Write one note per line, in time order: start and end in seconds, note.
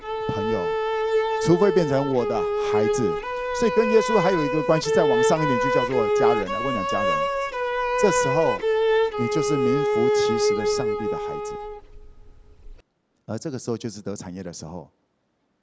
0.00 2.14 A4
2.18 3.22 G#4
3.22 4.83 B4
4.83 5.36 A4
5.36 5.90 B4
5.92 6.46 G#4
6.46 7.52 C#5
7.52 8.59 B4
8.61 9.11 A4
9.11 11.79 G#4